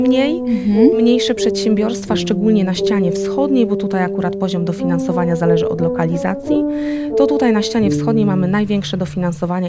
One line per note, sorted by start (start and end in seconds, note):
0.00 0.67 B3
0.74 1.36 A3
1.36 2.03 G3
2.08 2.75 F3
2.76 4.78 G3
4.78 5.08 C4
5.08 5.42 B3
5.42 5.76 A3
5.78 6.11 B3
6.11 6.44 C#4
6.46 7.10 D4
7.10 7.77 A3
7.81 8.49 D3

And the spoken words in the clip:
mniej, mhm. mniejsze przedsiębiorstwa, szczególnie na ścianie wschodniej, bo tutaj akurat poziom dofinansowania zależy od lokalizacji, to tutaj na ścianie wschodniej mamy największe dofinansowania